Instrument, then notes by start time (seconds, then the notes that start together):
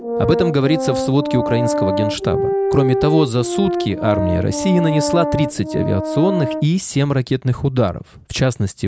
horn
0.00 A#3
0.57 C4
1.11 D4
2.18 G4
3.35 F4
3.88 D#4
4.43 D4
5.55 D#4